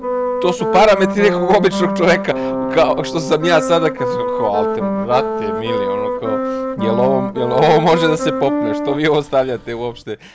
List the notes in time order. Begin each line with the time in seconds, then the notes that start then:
0.00 B3
0.58 A3
0.88 G3
1.16 F3
1.69 G3
2.27 C3
3.39 C4
3.96 B3
4.51 A3
4.78 G3
5.08 A3
5.63 B3
6.23 C4
6.77 G3
7.33 A3
7.88 B3
8.18 C4
8.44 D4